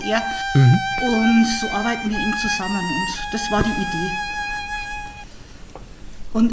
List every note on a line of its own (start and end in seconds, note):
0.00 2.09 G5
2.12 2.62 G#5
2.62 3.14 A#5
3.15 5.24 G#5